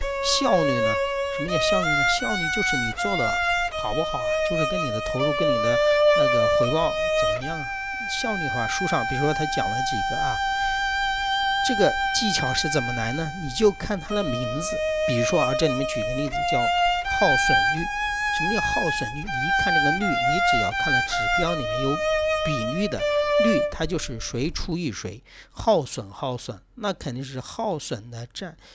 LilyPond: \new Staff \with { instrumentName = "violin" } { \time 4/4 \tempo 4 = 81 cis''2 dis''8 f''8 fis''4 | f''4 dis''2 d''4~ | d''4 dis''4 g''2~ | g''1~ |
g''2. dis''4~ | dis''2 f''4 g''4 | gis''2 g''4 f''4 | g''8 f''8 dis''2 d''4 | }